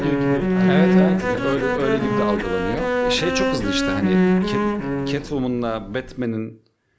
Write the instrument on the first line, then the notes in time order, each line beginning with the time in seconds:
cello
0.00 C#3
0.40 F#3
1.21 B3
1.38 C#4
1.60 B3
1.81 A3
1.99 G#3
2.41 A#3
2.78 B3
3.20 C4
3.63 C#4
4.01 F#3
4.41 G#3
4.79 C#3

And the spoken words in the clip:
ediyor gibi. Evet, evet. Belki de öyle öyle gibi de algılanıyor. Şey çok hızlı işte hani Cat- Catwoman'la Batman'in